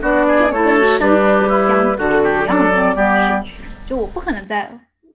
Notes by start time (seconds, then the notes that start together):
0.00 B3 D4 F#4 D5
0.27 G#4
0.51 A3 E4 A4 C#5
0.77 F#4
0.99 G3 D4 G4 B4
1.48 E4
1.97 D3 F#4 A4
2.23 G4
2.46 F#3 D4 A4 D5
2.72 C4
2.94 G3 B3 G4